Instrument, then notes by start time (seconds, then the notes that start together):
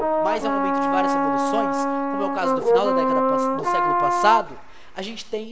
trombone
0.00 D#4
0.39 C#4
2.41 C4
2.62 A#3
2.81 C4
3.64 F4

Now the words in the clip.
mas é um momento de várias revoluções, como é o caso do final da década do século passado, a gente tem